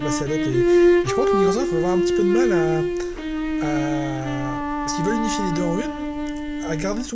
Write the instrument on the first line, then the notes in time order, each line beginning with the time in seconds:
viola
0.00 D4
0.26 D#4
0.52 F4
1.05 G4
1.56 F4
3.17 D#4
4.24 D4